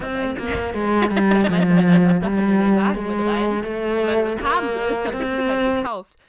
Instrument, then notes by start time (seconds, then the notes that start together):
cello
0.00 C4
0.38 A#3
0.74 G#3
1.10 G3
1.48 F3
2.21 G3
2.93 G#3
3.63 A3
4.41 A#3
5.12 C4